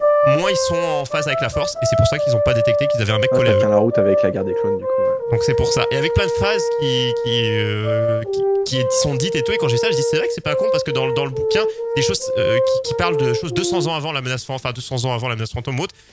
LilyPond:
\new Staff \with { instrumentName = "horn" } { \time 4/4 \tempo 4 = 138 d''4 c''4. d''8 e''8 d''8 | e''4 d''2 c''4~ | c''4 d''4 ais'4 c''4 | ais'1~ |
ais'2 d''4 g'4 | c''4 ais'2. | c''4 ais'4 a'4 ais'4 | c''4. ais'8 a'4 f'4 | }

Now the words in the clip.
moins ils sont en phase avec la force. Et c'est pour ça qu'ils n'ont pas détecté qu'ils avaient un mec Ah, collé à eux. la route avec la guerre des clones, du coup. ouais. Donc c'est pour ça. Et avec plein de phases qui, qui, euh, qui, qui sont dites et tout. Et quand j'ai ça, je dis c'est vrai que c'est pas con parce que dans, dans le bouquin, des choses euh, qui, parlent de choses 200 ans avant la menace fantôme, enfin 200 ans avant la menace fantôme ou autre,